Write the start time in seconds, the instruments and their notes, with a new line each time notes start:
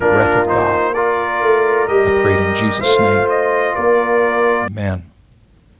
0.00 tuba A#3, trombone D4, horn F4, trumpet A#4
0.46 trombone D#4, trumpet C5
0.93 trombone F4, horn A#4, trumpet D5
1.41 tuba A3
1.87 tuba G3, trombone G4, trumpet D#5
2.79 tuba A3, trombone F4, horn C5, trumpet F5
3.29 trumpet D#5
3.75 tuba A#3, horn A#4, trumpet D5